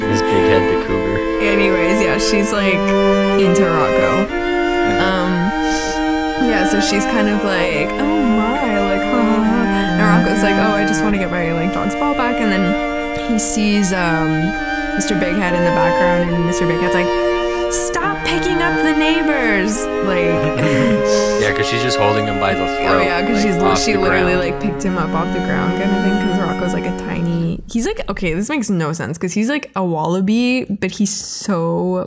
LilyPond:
<<
  \new Staff \with { instrumentName = "violin" } { \time 4/4 \tempo 4 = 70 a'4 c''2 d''4 | dis''4 f''4 g''2~ | g''4 f''2 g''4~ | g''4 f''2. |
g''2 a''4 ais''4~ | ais''4 g''2 dis''4~ | dis''4 f''2.~ | f''4 fis''2. | }
  \new Staff \with { instrumentName = "violin" } { \time 4/4 e'4 a'2 b'4 | c''4 ais'2. | c''2 ais'2~ | ais'1~ |
ais'2 c''4 d''4~ | d''4 ais'2 gis'4 | c''4 cis''4 gis'2~ | gis'4 ais'2. | }
  \new Staff \with { instrumentName = "viola" } { \time 4/4 c'4 e'2 g'4~ | g'4 f'4 dis'2~ | dis'2 d'4 dis'4~ | dis'4 d'2. |
dis'2. f'4~ | f'4 dis'2. | gis'2 cis'2~ | cis'1 | }
  \new Staff \with { instrumentName = "cello" } { \time 4/4 a4. ais8 a4 g4 | c'4 d'4 dis'4. d'8 | c'8 ais8 gis4 ais8 gis8 g8 f8 | g8 dis8 ais2. |
dis'4 d'4 c'4 ais4~ | ais4 dis4 dis'4 c'4 | gis4 cis'2. | cis4 fis2. | }
>>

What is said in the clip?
Miss Big Head the Cougar. Anyways, yeah, she's like into Rocko. Mhm. Um, yeah, so she's kind of like, oh my, like, ha ha ha. And Rocko's like, oh, I just want to get my like dog's ball back. And then he sees um Mr. Bighead in the background, and Mr. Bighead's like, stop picking up the neighbors. Like, yeah, because she's just holding him by the throat. Oh yeah, because like, she's she literally ground. like picked him up off the ground kind of thing. Because Rocko's like a tiny. He's like okay, this makes no sense because he's like a wallaby, but he's so